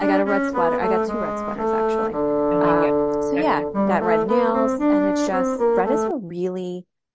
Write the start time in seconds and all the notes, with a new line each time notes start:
0.00 D4
0.25 C#4
0.53 B3
0.80 A3
1.07 G#3
1.57 A3
2.11 D3
3.73 G3
3.99 A3
4.27 B3
4.53 C4
4.78 D4
5.31 C4
5.58 A#3
5.84 A3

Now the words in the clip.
I got a red sweater. I got two red sweaters actually. Like Uh, so That's yeah, got red nails, and it's just red is a really